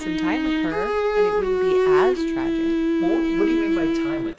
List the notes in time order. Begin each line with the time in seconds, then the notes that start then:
0.00 D#4
0.71 G#4
1.41 F#4
2.16 E4